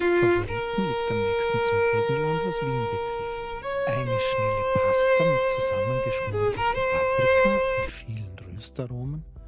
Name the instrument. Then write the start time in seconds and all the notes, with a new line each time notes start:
violin
0.00 F4
0.48 A#4
3.62 C#5
4.06 C5
6.31 G#4
6.56 A#4
6.74 C5